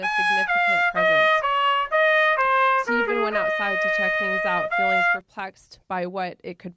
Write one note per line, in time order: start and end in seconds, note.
0.02 0.47 G#5
0.47 0.94 F5
0.95 1.42 D#5
1.42 1.89 C#5
1.91 2.37 D#5
2.37 2.84 C5
2.86 3.07 A#4
3.07 3.30 G#4
3.32 4.70 D#5
4.70 5.17 F5